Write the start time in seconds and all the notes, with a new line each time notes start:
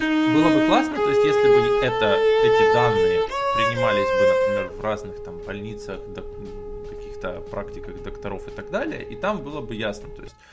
0.00 D#4
0.95 G#4
1.87 A4
3.30 C#5
3.75 C5
4.68 G#4